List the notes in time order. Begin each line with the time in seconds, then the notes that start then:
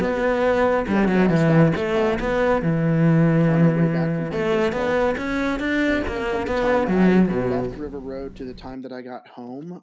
0.00 B3
0.87 G3
1.08 F#3
1.29 E3
1.76 A3
2.19 B3
2.62 E3
4.32 A3
4.72 B3
5.17 C#4
5.59 D4
6.07 A#3
6.47 B3
6.87 F#3
7.28 B2